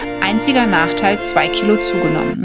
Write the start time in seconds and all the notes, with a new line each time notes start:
0.00 A#2 D4 A#4 F5
1.16 A3 F4 C5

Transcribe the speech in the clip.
Einziger Nachteil, zwei Kilo zugenommen.